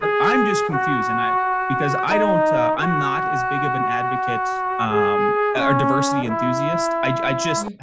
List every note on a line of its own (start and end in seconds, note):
0.01 0.70 G#4
0.72 2.09 F#4
2.09 2.78 D#4
2.80 4.89 F#4
4.90 5.56 G#4
5.56 6.26 C#4
6.26 7.66 E4